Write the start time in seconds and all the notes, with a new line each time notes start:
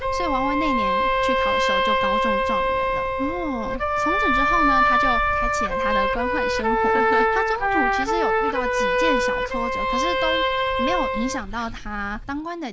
0.00 C5
3.78 D5
5.69 C5
6.16 B4
6.62 A4
7.59 G4
8.06 A4
8.53 B4
9.50 C5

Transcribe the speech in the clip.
所以王维那年去考的时候就高中状元了。哦，从此之后呢，他就开启了他的官宦生活。他中途其实有遇到几件小挫折，可是都没有影响到他当官的。